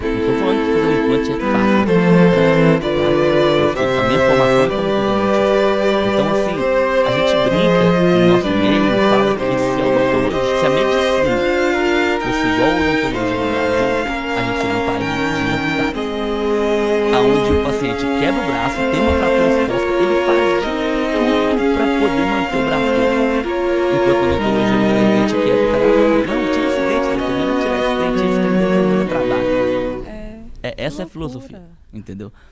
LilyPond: <<
  \new Staff \with { instrumentName = "violin" } { \time 4/4 \tempo 4 = 64 a'4. b'8 c''4 d''4 | e''4 d''2 c''8 d''8 | dis''4 d''4 c''4 dis''4 | f''4 g''4 f''2 |
g''4 dis''2 f''4~ | f''4 cis''4 dis''4 f''4~ | f''4 cis''4 dis''4 b'4 | cis''4 dis''4 cis''4 b'4 | }
  \new Staff \with { instrumentName = "violin" } { \time 4/4 e'2 a'4 b'4 | c''4 b'2 c''4~ | c''4 b'4 g'4 c''4~ | c''8 ais'4. c''4 ais'4~ |
ais'4 gis'2~ gis'8 ais'8 | c''4 ais'4. gis'4 ais'8 | c''4 ais'2 gis'4 | fis'1 | }
  \new Staff \with { instrumentName = "viola" } { \time 4/4 c'4. b8 a8 c'8 f'4 | g'1 | gis'8 f'8 d'8 g'8 dis'4 g'4 | f'4 dis'2 cis'4~ |
cis'4 c'2 cis'4 | c'4 f'4 dis'4 cis'4 | c'4 f'4 dis'4. e'8 | dis'8 cis'4 b4 ais8 dis'4 | }
  \new Staff \with { instrumentName = "cello" } { \time 4/4 a4. g8 f8 e8 d4 | c4 g2 c'4 | f4 g4 c4 c'4 | d'4 dis'4 a4 ais4 |
dis4 gis2 cis'4 | a4 ais4 c'4 cis'4 | a4 ais4 g4 gis4 | ais4 b4 fis4 b,4 | }
>>